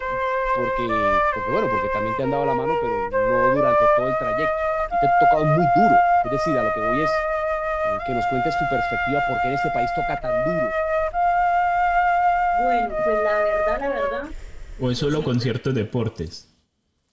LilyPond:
\new Staff \with { instrumentName = "flute" } { \time 4/4 \tempo 4 = 135 c''2 d''4 c''4~ | c''4 ais'2 c''4 | d''4 dis''2 f''4 | dis''8 f''4. dis''2~ |
dis''2 f''2~ | f''2. dis''4~ | dis''4 f''2.~ | f''4 dis''2 cis''4 | }